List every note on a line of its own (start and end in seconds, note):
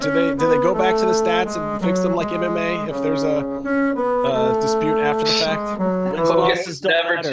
0.00 0.36 C#4
0.37 0.72 B3
0.72 1.44 A3
1.44 1.80 G#3
1.81 2.17 F#3
2.18 2.88 G#3
2.88 3.60 C#3
3.63 3.95 C#4
3.95 4.31 B3
4.33 5.42 A3
5.46 5.77 G#3
5.77 6.13 F#3
6.15 6.51 E3